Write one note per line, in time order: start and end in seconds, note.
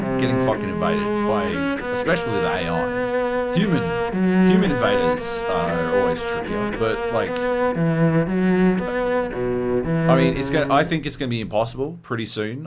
0.00 0.52 C3
0.55 1.52 G#3
1.52 1.78 C#4
1.80 2.05 B3
2.08 2.58 A#3
2.58 3.62 B3
3.63 4.12 A#3
4.12 4.64 F#3
4.68 5.17 B3
5.17 5.69 A#3
5.70 6.17 B3
6.17 6.43 A#3
6.47 6.73 G#3
6.75 7.26 A#3
7.26 7.75 B3
7.75 8.26 E3
8.26 8.78 F#3
8.78 9.30 B3
9.33 9.84 B2
9.84 10.33 E3
10.33 10.85 C#3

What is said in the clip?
getting fucking invaded by especially the AI. Human human invaders are always trickier, but like, uh, I mean, it's gonna. I think it's gonna be impossible pretty soon.